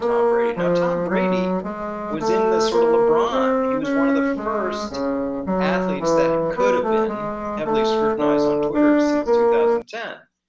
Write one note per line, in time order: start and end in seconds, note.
0.00 0.53 A#3
0.56 1.09 F3
1.09 1.63 F#3
1.63 2.17 G#3
2.20 2.71 A3
2.71 3.26 A#3
3.31 3.81 C4
3.81 4.36 C#4
4.36 4.89 G#3
4.89 5.44 C#3
5.45 5.99 F#3
5.99 6.53 E3
6.55 6.82 B3
6.83 7.07 A3
7.07 7.61 G#3
7.64 8.16 A3
8.16 8.70 D3
8.73 9.25 D4
9.25 9.80 A#3